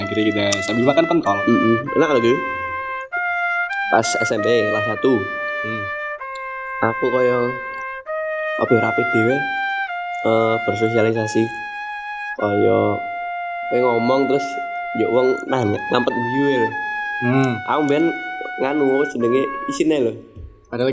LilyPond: \new Staff \with { instrumentName = "trumpet" } { \time 4/4 \tempo 4 = 97 e''2 d''4 c''4~ | c''4 f''4 g''8 f''8 dis''4 | d''2 c''2~ | c''4 dis''4 f''4 g''4 |
f''2 gis''2 | f''1~ | f''4 fis''8 gis''8 a''4 gis''4 | fis''2. cis''4 | }